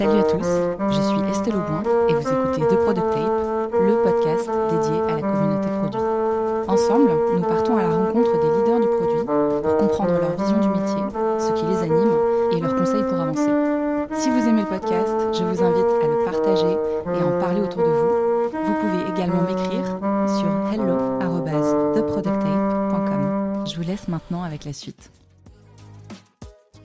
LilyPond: \new Staff \with { instrumentName = "bassoon" } { \time 4/4 \tempo 4 = 81 dis8 f8 g4 gis8 ais8 c'8 ais8 | a4 ais4 a4 g4 | a4 ais4 a4 ais4~ | ais8 d8 dis8 f8 g4 a4 |
ais4 c'4 d'4 dis'4 | a4 ais4 dis4 f4 | ais4 dis'4 fis4 g4 | c4 d4 g2 | }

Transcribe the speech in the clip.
Salut à tous, je suis Estelle Auboin et vous écoutez The Product Tape, le podcast dédié à la communauté produit. Ensemble, nous partons à la rencontre des leaders du produit pour comprendre leur vision du métier, ce qui les anime et leurs conseils pour avancer. Si vous aimez le podcast, je vous invite à le partager et à en parler autour de vous. Vous pouvez également m'écrire sur hello@theproducttape.com. Je vous laisse maintenant avec la suite.